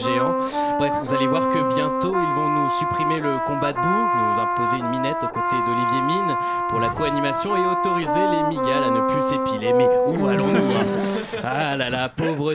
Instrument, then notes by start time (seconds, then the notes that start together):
trombone
0.00 C4
0.51 D4
1.06 C4
2.12 F4
3.20 E4
3.75 F4
4.80 E4
5.34 F4
6.96 E4
7.48 F4
8.04 D4
8.53 C4
9.61 B3
10.16 G3